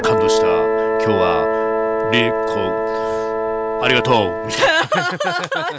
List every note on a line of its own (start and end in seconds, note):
0.00 4.67 A3
0.00 4.68 E4
0.00 4.68 C#5
0.00 4.68 A5